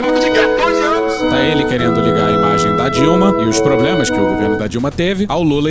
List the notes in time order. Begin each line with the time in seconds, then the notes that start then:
0.00 B3 D#4 B4 F#5
0.31 A3
0.61 G#3 E4 E5
0.89 A3 C#5 F#5
1.16 B3 D#4 B4
1.47 A4
1.76 E3 B3 G#4 E5
2.89 G#3 E4 B4
3.48 A3 C#5 F#5
4.05 B3 D#4 B4
4.35 A4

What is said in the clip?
longo de 14 anos. Tá ele querendo ligar a imagem da Dilma e os problemas que o governo da Dilma teve ao Lula